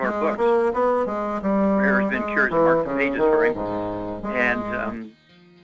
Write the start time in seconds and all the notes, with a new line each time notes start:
0.02 G#3
0.37 A#3
0.73 B3
1.06 G#3
1.42 G3
2.12 G#3
2.49 E3
2.84 C#3
3.16 D#3
3.55 G#2
4.22 G#3